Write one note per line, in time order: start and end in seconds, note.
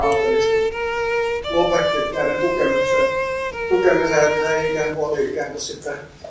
0.01 0.71 A4
0.71 1.41 A#4
1.43 2.12 D5
2.12 3.52 C5
3.52 4.93 A#4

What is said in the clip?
aatelisto lopetti näiden tukemiseen, tukemiseen että he ikään kuin oli ikään kuin sitten,